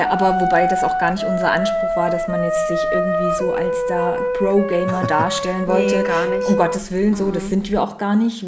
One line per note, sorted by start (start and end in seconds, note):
0.00 1.13 F#5
1.16 2.27 E5
2.27 3.39 D#5
3.39 4.52 B4
4.54 5.67 C#5
5.67 6.80 B4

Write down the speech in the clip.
Ja. Aber wobei das auch gar nicht unser Anspruch war, dass man jetzt sich irgendwie so als da Pro-Gamer darstellen wollte. nee, gar nicht. Um Gottes Willen, so, mhm. das sind wir auch gar nicht.